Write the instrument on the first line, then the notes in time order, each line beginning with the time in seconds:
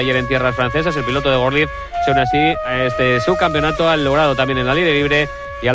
flute
0.00 C#5
1.91 F5
2.22 F#5
2.53 D#5
3.77 C#5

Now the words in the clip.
ayer en tierras francesas, el piloto de Gorliz se une así a este subcampeonato, al logrado también en la libre libre y a